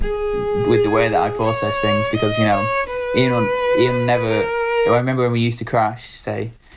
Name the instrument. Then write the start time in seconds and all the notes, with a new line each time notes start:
violin
0.02 G#4
1.44 C#5
2.14 D#5
2.51 C#5
2.86 B4
4.27 A#4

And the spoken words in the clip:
with the way that I process things because you know Iain Iain never. I remember when we used to crash, say,